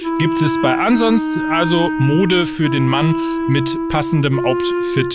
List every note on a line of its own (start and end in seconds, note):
0.00 0.86 E4
0.86 2.58 D#4
2.59 4.29 E4
4.29 5.14 F4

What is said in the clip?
gibt es bei Ansons. Also Mode für den Mann mit passendem Outfit